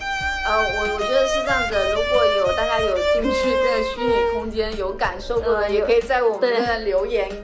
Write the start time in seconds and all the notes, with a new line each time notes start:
0.00 G5
0.98 D#5
1.46 F5
1.72 D#5
1.95 D5
2.45 D#5
2.95 D5
3.23 C5
3.96 A#4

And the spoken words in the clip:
呃，我我觉得是这样子，如果有大家有进去这个虚拟空间有感受过的，也可以在我们的留言